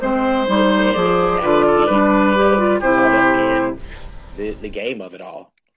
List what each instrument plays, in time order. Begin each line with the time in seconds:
0.00 bassoon G#3, clarinet C4, flute C5, oboe C5
0.47 bassoon G3, clarinet D#4
0.92 bassoon F3, clarinet G#4, flute D5
1.41 bassoon D3, clarinet F4, oboe B4
1.67 oboe A4
1.86 bassoon G3, clarinet D4, oboe B4
2.35 clarinet G4
2.57 clarinet F4
2.79 bassoon C3, clarinet E4, oboe G4, flute C5